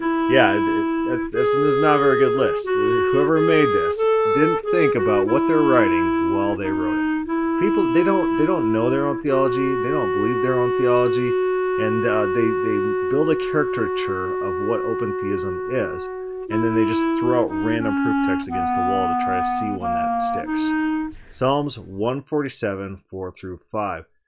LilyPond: \new Staff \with { instrumentName = "clarinet" } { \time 4/4 \tempo 4 = 91 e'2 gis'2 | fis'4 gis'4 a'4 gis'8 fis'8 | e'2 dis'4 e'4~ | e'2 fis'2~ |
fis'1~ | fis'1~ | fis'4 e'4. dis'8 cis'4 | b2 ais4 dis'4 | }